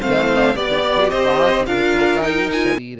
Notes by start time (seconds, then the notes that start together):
0.00 A3 C4 C5 F5
0.55 B3 G4 D5
1.09 C4 C5 D#5
1.66 D4 F4 A#4 F5
2.20 D#4 G5
2.52 F4 G#5